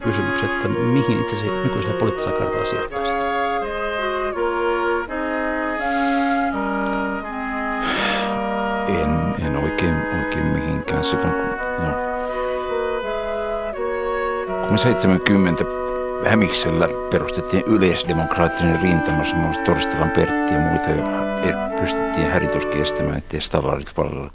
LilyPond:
<<
  \new Staff \with { instrumentName = "flute" } { \time 4/4 \tempo 4 = 83 cis''2. dis''4 | f''4 dis''4 cis''4 dis''4 | f''4 dis''2.~ | dis''4 b'2 cis''4 |
dis''2 e''4 cis''4 | e''4 dis''2.~ | dis''4 g''2. | fis''4 e''2 d''4 | }
  \new Staff \with { instrumentName = "oboe" } { \time 4/4 gis'4 ais'2~ ais'8 c''8 | cis''4 c''4 ais'4 gis'4~ | gis'4 ais'4 gis'4 ais'4~ | ais'4 gis'2 fis'4~ |
fis'4 b'2 cis''4 | ais'4 b'2.~ | b'2. a'4~ | a'4 b'4 a'2 | }
  \new Staff \with { instrumentName = "clarinet" } { \time 4/4 f'2 fis'2 | gis'4. fis'8 f'4 dis'4 | cis'2 c'4 ais4~ | ais4 dis'2 cis'4 |
b4 fis'4 gis'4 fis'4~ | fis'1~ | fis'4 e'2. | d'4. cis'16 b16 cis'4 fis'4 | }
  \new Staff \with { instrumentName = "bassoon" } { \time 4/4 cis'4 ais4 fis8 f8 dis4 | cis4 gis4 ais4 c'4 | cis'4 g4 gis4 g4~ | g4 gis2 ais4 |
b4. ais8 gis4 ais4 | fis4 b2.~ | b4 e'4 d'4 cis'4 | d'4 g4 a4 d4 | }
>>